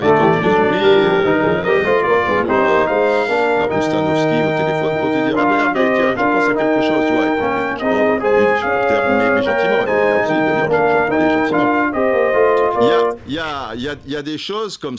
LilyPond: <<
  \new Staff \with { instrumentName = "trumpet" } { \time 4/4 \tempo 4 = 146 d''2 ais'2 | dis''4 d''4 c''4 f''4~ | f''4 g''2.~ | g''4 f''4 dis''4 f''4 |
g''2. dis''4 | gis''4 f''2 g''4 | gis''4 g''4 f''4 g''4 | f''4 dis''2 d''4 | }
  \new Staff \with { instrumentName = "horn" } { \time 4/4 fis'8 g'8 a'4 g'4. gis'8 | ais'8 c''8 ais'8 gis'8 g'4 c''4 | ais'1~ | ais'2 c''4 ais'4~ |
ais'2. gis'4 | c''4 cis''2. | c''4 ais'2.~ | ais'4 c''2 ais'4 | }
  \new Staff \with { instrumentName = "trombone" } { \time 4/4 a4 d'2 dis'4 | g'8 f'4. dis'2 | d'4 dis'2.~ | dis'4 f'4 g'4 f'4 |
dis'2 cis'4 dis'4 | gis'2. ais'4 | dis'2 d'4 dis'4 | f'4 g'4 f'2 | }
  \new Staff \with { instrumentName = "tuba" } { \time 4/4 d8 e8 fis4 g8 f8 dis8 f8 | g8 a8 ais8 b8 c'8 ais8 gis4 | ais4 dis2. | dis'4 d'4 c'4 d'4 |
dis'2 ais4 c'4 | gis4 cis'4 c'4 ais4 | gis4 dis4 ais4 dis'4 | d'4 c'8 ais8 a4 ais4 | }
>>